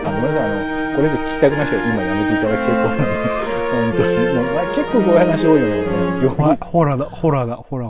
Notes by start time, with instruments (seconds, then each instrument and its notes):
0.00 double bass D#3, cello D#4
0.06 violin A#4, clarinet G5
1.04 double bass D#4
1.49 double bass D4, cello F4, clarinet G#5
1.96 cello D#4, double bass D#4, clarinet G5
2.44 double bass A3, cello C4, violin C5, clarinet F5
2.94 cello F4, clarinet D#5
3.43 double bass A#3, violin A#4, clarinet C#5
3.91 double bass F3, violin A4, clarinet C5
4.38 double bass A#3, violin A#4, clarinet C#5
4.64 double bass G#3
4.86 double bass G3, cello D#4, clarinet D#5
5.36 double bass G#3, violin G#4, clarinet C5
5.84 double bass F3, cello C#4, clarinet C#5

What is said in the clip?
あ、ごめんなさい。あの、これ以上聞きたくない人は今やめていただいて結構なので、本当に。もう、前結構こういう話多いよね、俺ね。病ー、気。ホラーだ、ホラーだ、ホラー。